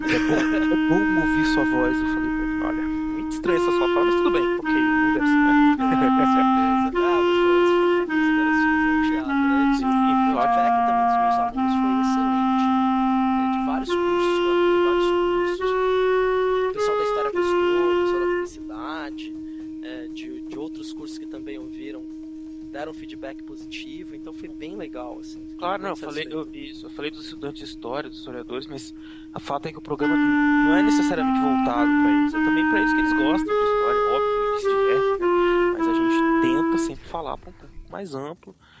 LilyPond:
\new Staff \with { instrumentName = "clarinet" } { \time 4/4 \tempo 4 = 52 dis'2. f'4 | dis'8 d'8 c'4 f'4 dis'4 | cis'8 c'8 ais4 c'2 | f'4. fis'4 gis'8 f'4 |
dis'1~ | dis'1~ | dis'2 d'4 c'8 d'8 | dis'4 gis'4 g'8 f'8 e'4 | }